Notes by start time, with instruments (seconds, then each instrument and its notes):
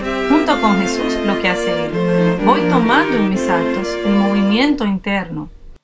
0.00 cello C4, viola C4, violin G4 E5
0.25 cello A#3
0.47 cello A3, violin F4 F5
0.97 violin D#5
1.42 viola A#3, cello A#3, violin D5
1.91 cello F3, viola A3, violin C5
2.16 violin D#4
2.36 cello G3, viola A#3, violin D4 A#4
2.60 cello F3
2.85 cello D#3, viola D#4, violin G4
3.31 cello A3, viola C4, violin F4 C5
3.79 cello A#3, viola A#3, violin D5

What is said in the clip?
junto con Jesús, lo que hace él. Voy tomando en mis actos el movimiento interno